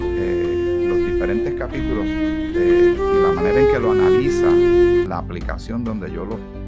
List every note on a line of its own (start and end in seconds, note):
0.00 1.69 F4
1.71 2.54 D#4
2.54 2.96 F4
2.97 3.36 G4
3.36 3.79 G#4
3.80 4.22 F#4
4.22 5.06 F4